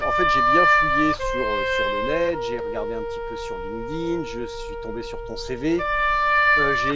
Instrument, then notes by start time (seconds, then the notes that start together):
oboe
0.00 D5
1.19 C5
2.32 A#4
5.77 D5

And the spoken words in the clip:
en fait, j'ai bien fouillé sur euh, sur le net, j'ai regardé un petit peu sur LinkedIn, je suis tombé sur ton CV. Euh, j'ai